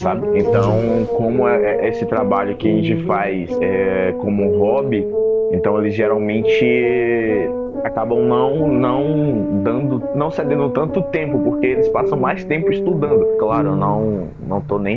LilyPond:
\new Staff \with { instrumentName = "tuba" } { \time 4/4 \tempo 4 = 138 fis8 gis8 ais8 fis8 b8 ais8 gis4 | ais4 b4 e4 fis4 | b2 gis4.~ gis16 a16~ | a4.~ a16 gis4 a4 ais16~ |
ais8. b4 cis'4 a4 d'16~ | d'2. cis'4 | b4 cis'4 d'4 a8 g8 | fis4 g4 a4 d4 | }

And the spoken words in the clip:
sabe? Então, como é, é esse trabalho que a gente faz é, como hobby, então eles geralmente acabam não não dando não cedendo tanto tempo porque eles passam mais tempo estudando claro eu não não tô nem